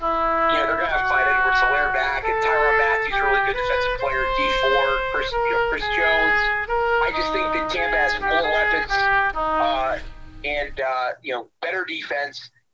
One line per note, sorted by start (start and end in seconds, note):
0.00 0.89 E4
0.89 2.22 F#4
2.22 3.11 A4
3.11 3.54 G4
3.54 3.98 B4
3.98 5.31 C5
5.31 5.76 A#4
5.80 6.67 G#4
6.67 7.11 A#4
7.11 7.75 D#4
7.75 8.20 G#4
8.21 8.42 G4
8.42 8.86 G#4
8.88 9.33 G4
9.33 9.78 D#4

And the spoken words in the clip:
you know, they're going to have Clyde Edwards Helaire back and Tyrann Mathieu, really good defensive player, D four, Chris, you know, Chris Jones. I just think that Tampa has more weapons uh, and, uh, you know, better defense.